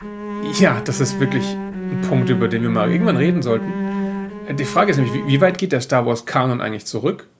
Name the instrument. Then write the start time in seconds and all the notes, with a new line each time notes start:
cello
0.01 G#3
0.86 G3
1.72 F#3
2.59 F3
3.45 G3
4.29 G#3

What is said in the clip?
Ja, das ist wirklich ein Punkt, über den wir mal irgendwann reden sollten. Die Frage ist nämlich, wie, weit geht der Star Wars Kanon eigentlich zurück?